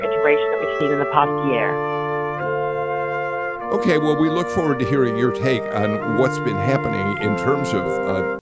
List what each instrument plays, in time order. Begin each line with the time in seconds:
0.00 tuba A3, trombone A4, horn C#5, trumpet E5
0.58 trombone G4
1.19 tuba D3, trombone F4, horn A4, trumpet D5
2.37 tuba A3, horn C5, trumpet F5
3.58 tuba A#3, horn A#4, trumpet D5
4.80 tuba G3, trombone G4
5.41 trumpet D#5
5.99 tuba D3, trombone F4, trumpet F5
7.17 tuba F3, trombone C4, horn A4
7.81 tuba G3, horn A#4